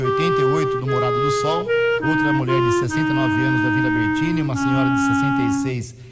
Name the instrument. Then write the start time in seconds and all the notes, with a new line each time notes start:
clarinet
0.02 G4
0.84 G#4
1.65 A#4
2.00 D#4
2.45 F4
2.87 D#4
4.51 C#4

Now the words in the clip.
88 do Morado do Sol, outra mulher de 69 anos da Vila Bertini, uma senhora de 66